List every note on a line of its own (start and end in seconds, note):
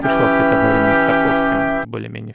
0.00 1.85 E3
0.00 1.85 C#4
0.00 1.85 G4
0.00 1.85 E5